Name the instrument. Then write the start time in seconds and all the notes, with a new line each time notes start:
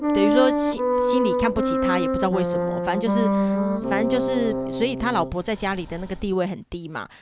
bassoon
0.00 D4
0.76 B3
1.54 C4
2.30 F3
3.04 G3
3.80 C3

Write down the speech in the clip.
等于说心心里看不起他，也不知道为什么，反正就是，嗯、反正就是，所以他老婆在家里的那个地位很低嘛。